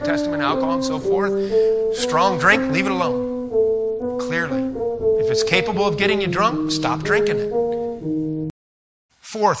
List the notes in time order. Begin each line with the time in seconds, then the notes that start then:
0.00 D4
0.52 C4
1.02 G3
1.49 A3
1.97 B3
2.51 C4
3.01 B3
3.50 A3
4.00 B3
4.48 C4
4.75 A#3
5.00 A3
5.51 A#3
5.72 G#3
6.01 G3
6.24 F3
6.48 D#3
7.03 G#3
7.51 A#3
8.01 D#3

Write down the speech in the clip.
Testament alcohol and so forth. Strong drink, leave it alone. Clearly. If it's capable of getting you drunk, stop drinking it. Fourth